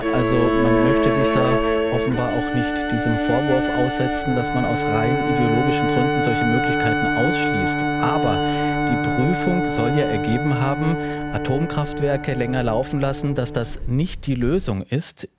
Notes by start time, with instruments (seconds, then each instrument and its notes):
0.00 cello A3, viola E4, violin A4 C#5
2.12 viola D4, cello D4, violin F#5
4.24 cello D3